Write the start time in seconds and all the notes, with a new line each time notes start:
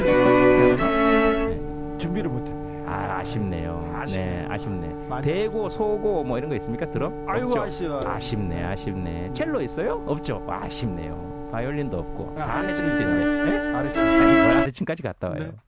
0.00 B2 D4 B4
0.06 F#4
0.78 A3 C#4 A4 E5
1.49 D3 D4 F#5
12.52 D4
13.94 C#4 E4 E5